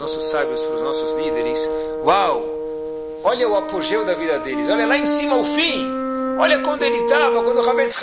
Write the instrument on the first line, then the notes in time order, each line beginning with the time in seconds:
bassoon
0.00 D#3
3.39 D#4
4.50 D4
5.66 C4
6.78 A#3